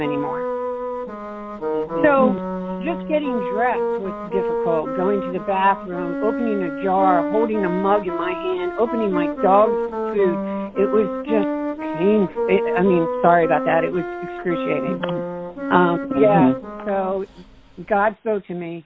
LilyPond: \new Staff \with { instrumentName = "bassoon" } { \time 4/4 \tempo 4 = 112 b2 gis4 dis8 e8 | fis2 b4 ais8 gis8 | ais4 c'4 gis4 cis'4~ | cis'4 d'4 dis'4 e'4 |
f'8 e'8 d'8 c'8 ais8 a8 g4 | c'4 d'4 dis'4 ais4 | b4 c'4 f'4 c'4 | f4 cis'4 c'4 gis4 | }